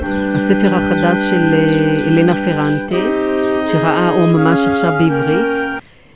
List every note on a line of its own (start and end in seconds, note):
0.00 2.91 G3
0.00 2.89 D4
0.00 2.91 B4
0.00 2.90 G5
2.90 4.34 C4
2.90 4.35 D#4
2.90 3.63 G4
2.90 4.34 D#5
3.64 5.08 G#4
4.34 5.06 C#4
4.34 5.79 C#4
4.34 5.07 F5
5.06 5.79 A#3
5.06 5.80 A#4
5.06 5.80 G5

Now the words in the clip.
הספר החדש של uh, אלנה פרנטה, שראה אור ממש עכשיו בעברית,